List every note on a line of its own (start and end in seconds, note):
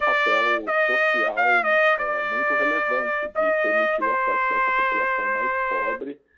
0.00 0.62 D5
0.66 1.33 D#5
1.36 1.63 F5
1.63 1.97 D#5
1.98 3.32 D5
3.35 4.00 D#5
4.00 6.00 C5